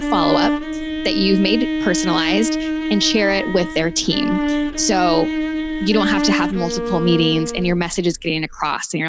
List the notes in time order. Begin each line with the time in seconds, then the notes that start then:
0.00 D4
0.60 D#4
4.10 D4
4.74 D#4
5.91 D4
6.55 A#3